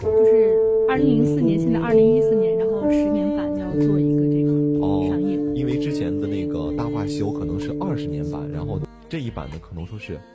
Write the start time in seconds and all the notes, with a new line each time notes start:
0.02 A3
0.95 D3
1.40 E3
1.88 A3
2.80 D4
3.70 D3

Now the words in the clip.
就是。二零零四年，现在二零一四年，然后十年版要做一个这个上映、哦，因为之前的那个《大话西游》可能是二十年版，然后这一版呢可能说是